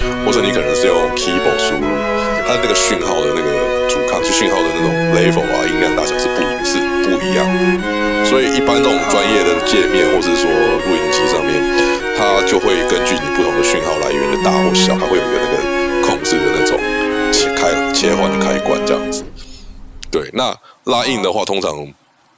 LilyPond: <<
  \new Staff \with { instrumentName = "violin" } { \time 4/4 \tempo 4 = 100 dis''2 fis''4 e''4~ | e''4 dis''2 gis''4~ | gis''4 fis''4 gis''2 | ais''8 gis''8 fis''4 f''2 |
fis''4 gis''4 ais''4 gis''4 | fis''4 gis''2 ais''4~ | ais''4 gis''2 fis''4 | gis''8 fis''8 f''4 dis''2 | }
  \new Staff \with { instrumentName = "violin" } { \time 4/4 fis'4 b'4 cis''4 b'4 | cis''4 b'2.~ | b'4. ais'8 dis''4 cis''4~ | cis''4 c''4 gis'4 cis''4~ |
cis''8 c''8 cis''2~ cis''8 b'8 | ais'4 dis''4 cis''4. b'8 | cis''8 ais'8 dis''4 cis''8 b'8 ais'4 | gis'2 ais'4 gis'4 | }
  \new Staff \with { instrumentName = "viola" } { \time 4/4 b4 fis'2 gis'4 | fis'2. e'4~ | e'4 fis'2 f'4 | fis'8 f'8 dis'4 cis'4 gis'4 |
fis'4 f'4 fis'4 f'4 | fis'2 f'4 fis'4~ | fis'2 f'4 fis'4 | dis'4 cis'2 c'4 | }
  \new Staff \with { instrumentName = "cello" } { \time 4/4 b,4 b4 a4 gis4 | ais4 b2 e'4 | e4 dis'4 b4 cis'4 | fis4 gis4 cis'2 |
dis'4 cis'8 b8 ais8 b8 cis'4 | dis'8 cis'8 b4 cis'8 b8 ais8 gis8 | fis4 b4 cis'4 dis'4 | c'4 cis'4 g4 gis4 | }
>>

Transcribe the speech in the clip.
或是你可能是用 keyboard 输入，它那个讯号的那个阻抗，就讯号的那种 level 啊，音量大小是不是不一样的。所以一般这种专业的界面，或是说录音机上面，它就会根据你不同的讯号来源的大或小，它会有一个那个控制的那种切开切换的开关这样子。对，那拉 in 的话，通常。